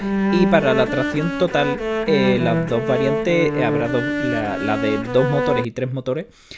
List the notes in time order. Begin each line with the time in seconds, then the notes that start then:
0.00 G3
0.59 A3
0.86 D4
1.17 C#4
1.51 B3
1.78 A3
2.07 G3
2.38 E3
2.68 A3
3.26 D3
3.85 D4
4.45 C#4
5.05 B3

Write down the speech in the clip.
y para la tracción total eh, las dos variantes, habrá dos, la, la, de dos motores y tres motores,